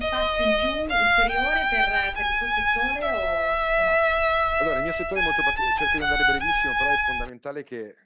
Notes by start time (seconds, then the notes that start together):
0.00 D#5
0.89 F5
1.29 G5
2.15 G#5
3.01 E5
5.15 G#5
5.57 A5
5.77 G#5
6.01 F#5
6.40 G#5